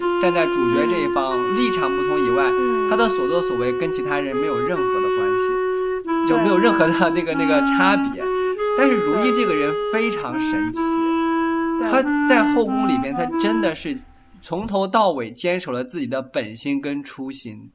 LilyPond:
\new Staff \with { instrumentName = "clarinet" } { \time 4/4 \tempo 4 = 140 f'2. fis'4~ | fis'1~ | fis'2 gis'4 fis'4~ | fis'2 e'2~ |
e'4 cis'2 fis'4 | gis'1 | dis'4 e'2. | d'4. c'4 b8 e'4 | }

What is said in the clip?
站在主角这一方，立场不同以外，他的所作所为跟其他人没有任何的关系，就没有任何的 那个那个差别。但是如懿这个人非常神奇，她在后宫里边，他真的是从头到尾坚守了自己的本心跟初心。